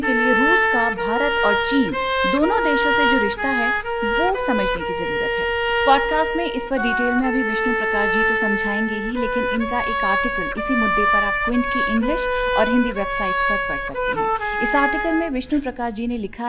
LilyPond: \new Staff \with { instrumentName = "oboe" } { \time 4/4 \tempo 4 = 125 a'2 ais'2 | c''4 ais'2 gis'4 | ais'4 b'4 ais'2~ | ais'2 fis'4 a'4~ |
a'2. b'4 | cis''2 d''2 | cis''4 b'2 cis''4~ | cis''4 b'8 a'8 gis'2 | }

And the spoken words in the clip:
के लिए रूस का, भारत और चीन दोनों देशों से जो रिश्ता है, वो समझने की ज़रूरत है। पॉडकास्ट में इस पर डिटेल में अभी विष्णु प्रकाश जी तो समझाएँगे ही, लेकिन इनका एक आर्टिकल इसी मुद्दे पर आप क्विंट की इंग्लिश और हिंदी वेबसाइट्स पर पढ़ सकते हैं। इस आर्टिकल में विष्णु प्रकाश जी ने लिखा